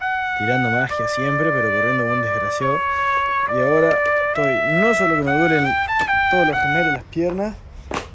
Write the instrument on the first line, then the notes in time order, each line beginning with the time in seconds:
trumpet
0.00 F#5
0.89 D5
2.60 C#5
3.47 D5
4.34 E5
5.26 F#5
5.65 G5
5.87 A5
6.08 G5
6.52 F#5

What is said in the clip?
Tirando magia siempre, pero corriendo como un desgraciado. Y ahora estoy. No solo que me duelen todos los gemelos, las piernas.